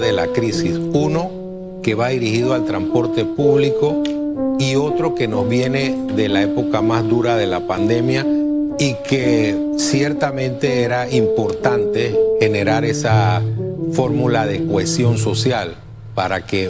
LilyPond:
\new Staff \with { instrumentName = "tuba" } { \time 4/4 \tempo 4 = 124 b4 e4 fis2~ | fis4 dis'4 e'4 a4 | d'4 c'4 f'4 b4 | c'4 d'4 e'4 f'4 |
e'4 d'4 cis'4 d'4~ | d'4 cis'4 b4 a4 | gis4 a4 d4 a,4 | fis8 e8 d4 e4 a,4 | }